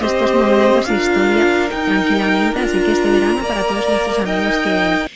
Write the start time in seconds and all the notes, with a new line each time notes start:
0.00 C4 G4 C5 D#5
0.84 D4 F4 A#4 F5
1.68 D#4 G5
2.52 D4 F4 A#5
3.40 A#3 A#4 D5
4.24 D#4 D#5 G5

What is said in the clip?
estos monumentos e historia tranquilamente. Así que este verano, para todos nuestros amigos que,